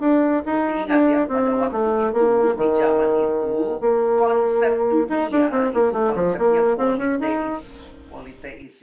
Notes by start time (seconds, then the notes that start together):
0.00 D4
0.45 D#4
0.88 D4
1.28 C4
1.71 A3
2.13 A#3
2.56 D#3
3.80 A#3
5.09 D#4
5.31 D4
5.51 C4
5.73 A#3
5.92 A3
6.15 F3
6.38 A#3
6.77 C4
6.97 C#4
7.19 D#4